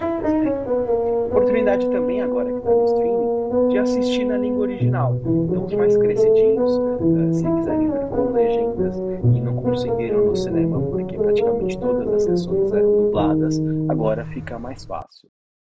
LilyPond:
\new Staff \with { instrumentName = "tuba" } { \time 4/4 \tempo 4 = 137 e'8 dis'8 cis'8 b8 ais4 b4~ | b2 ais2 | b2. b,4 | e8 fis8 gis4 a4 b4 |
e4 e'8 dis'8 cis'8 b8 ais4 | fis4 b,4 b8 ais8 gis8 fis8 | e8 cis8 fis8 gis8 ais8 fis8 b8 gis8 | f8 g8 gis4 dis2 | }